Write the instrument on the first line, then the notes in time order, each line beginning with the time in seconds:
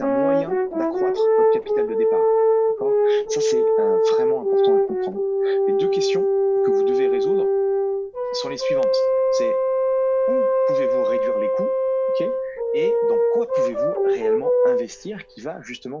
horn
0.00 C#4
0.47 F#4
0.71 E4
0.93 F#4
1.15 A4
1.65 G#4
1.87 A4
2.77 G#4
3.26 A4
4.41 G4
4.88 F#4
5.14 G4
8.13 B4
8.59 C5
12.56 A#4
13.48 C5
13.73 D5
13.95 G4
14.21 A4
14.42 B4